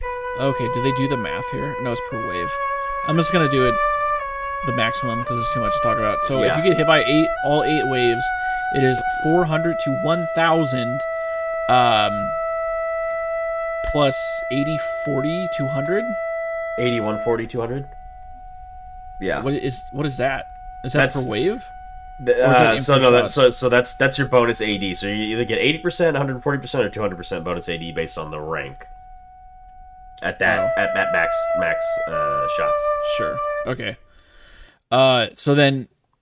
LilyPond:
\new Staff \with { instrumentName = "flute" } { \time 4/4 \tempo 4 = 57 b'2 cis''4 d''4 | cis''4 d''4 e''4 fis''4~ | fis''4 e''2.~ | e''1~ |
e''8 fis''2.~ fis''8~ | fis''1~ | fis''1~ | fis''4 e''4. d''4. | }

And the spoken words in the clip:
okay do they do the math here? No it's per wave. I'm just gonna do it the maximum because there's too much to talk about. So if you get hit by eight all eight waves it is 400 to 1000 um plus 80 40 200 81, 40, 200. Yeah. what is what is that is that That's- per wave The- Or is that uh, so no, that's so so that's that's your bonus AD. So you either get eighty percent, one hundred forty percent, or two hundred percent bonus AD based on the rank. At that Oh. at, at max max uh shots. Sure. Okay. Uh so then